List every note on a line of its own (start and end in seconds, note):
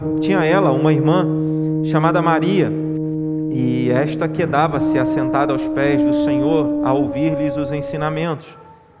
0.01 4.71 D#3
4.72 5.89 D#4
5.89 7.05 D4
7.05 8.22 C#4